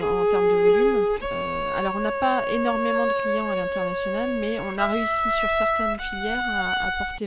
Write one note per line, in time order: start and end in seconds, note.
0.00 1.20 G#4
1.20 4.77 C#5
4.77 5.97 E5
5.98 7.18 F#5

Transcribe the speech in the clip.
en termes de volume. Euh, alors, on n'a pas énormément de clients à l'international, mais on a réussi sur certaines filières à apporter